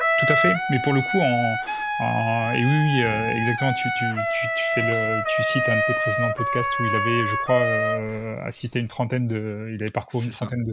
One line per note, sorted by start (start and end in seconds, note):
0.00 0.55 E5
0.55 1.65 F#5
1.66 3.58 G#5
3.58 4.13 F#5
4.16 5.24 E5
5.24 6.35 D#5
6.37 7.47 C#5
7.47 8.02 D#5